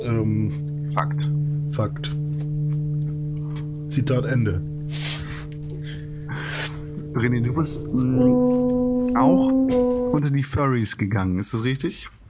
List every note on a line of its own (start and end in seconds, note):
0.00 8.14 D3
8.16 9.17 B3
9.17 9.68 C4
9.68 10.19 B3